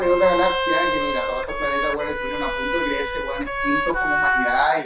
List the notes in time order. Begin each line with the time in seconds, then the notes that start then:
0.00 C5
1.47 C#5
1.98 B4
3.45 C#5
3.93 F#4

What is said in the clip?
de otra galaxia, que mira, todos estos planetas, bueno, estuvieron a punto de creerse, bueno, extintos como humanidad